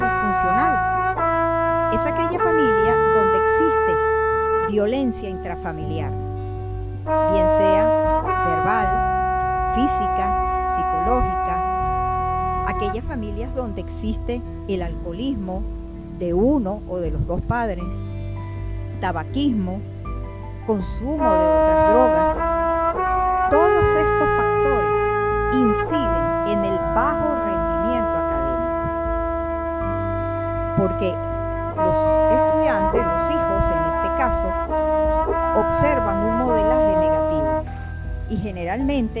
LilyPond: \new Staff \with { instrumentName = "trombone" } { \time 4/4 \tempo 4 = 51 fis'4 e'4 a'2 | fis'2 dis'4 fis'4~ | fis'2. e'4~ | e'1~ |
e'2 dis'4 e'8 fis'8 | gis'2 e'2~ | e'2. dis'4 | e'4. dis'8 e'4 dis'4 | }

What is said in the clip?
disfuncional. Es aquella familia donde existe violencia intrafamiliar, bien sea verbal, física, psicológica. Aquellas familias donde existe el alcoholismo de uno o de los dos padres, tabaquismo, consumo de otras drogas. Todos estos factores inciden en el bajo rendimiento académico. Porque los estudiantes, los hijos en este caso, observan un modelaje negativo. Y generalmente